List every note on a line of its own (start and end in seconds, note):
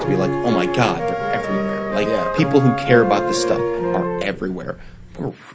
0.00 0.48 C#3
0.00 0.97 F4
0.00 0.94 G#4
0.00 0.96 C#5
0.48 0.71 C#4
0.71 0.95 C4
0.95 1.19 A#3
0.95 1.93 A#4
0.95 1.92 C#5
0.95 1.41 F5
1.20 1.44 G#3
1.41 1.90 G3
1.41 2.36 D#5
1.90 2.37 G#3
1.90 2.85 G#4
1.90 2.39 C5
2.39 2.85 C#3
2.39 2.86 C#5
2.39 3.32 F5
2.85 3.33 A3
2.85 4.27 F4
2.85 3.56 C5
3.32 3.79 A#3
3.32 3.80 C#5
3.56 4.02 A#4
3.79 4.26 F3
3.79 4.28 C5
4.02 4.26 A4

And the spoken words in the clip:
to be like, oh my god, they're everywhere. Like, Yeah. people who care about this stuff are everywhere. We're,